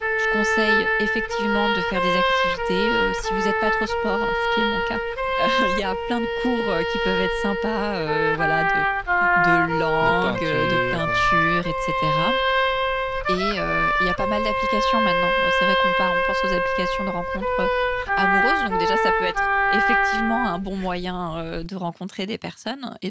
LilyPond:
\new Staff \with { instrumentName = "oboe" } { \time 4/4 \tempo 4 = 93 a'2 ais'4 c''4 | ais'4 a'4 ais'2 | c''4 ais'2.~ | ais'8 a'8 g'4 f'4 ais'4 |
c''4 d''4 c''2~ | c''8 d''16 e''16 d''4 c''2~ | c''2. b'4 | g'4 a'4 g'2 | }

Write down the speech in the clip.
je conseille effectivement de faire des activités. Euh, si vous n'êtes pas trop sport, ce qui est mon cas, euh, il y a plein de cours euh, qui peuvent être sympas, euh, voilà, de, de langue, peinture, de peinture, etc. Et euh, il y a pas mal d'applications maintenant. C'est vrai qu'on on pense aux applications de rencontres euh, amoureuses. Donc déjà, ça peut être effectivement un bon moyen euh, de rencontrer des personnes et